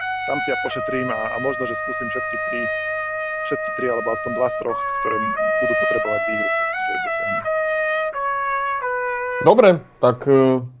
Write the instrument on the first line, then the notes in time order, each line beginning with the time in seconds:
trumpet
0.00 F#5
0.69 D#5
4.68 C#5
5.36 D#5
6.04 E5
6.73 F#5
7.06 E5
7.44 D#5
8.13 C#5
8.81 B4